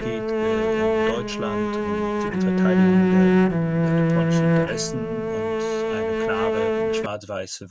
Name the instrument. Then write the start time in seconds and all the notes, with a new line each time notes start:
cello
0.00 A3
1.14 G#3
2.33 F#3
3.50 E3
4.68 A3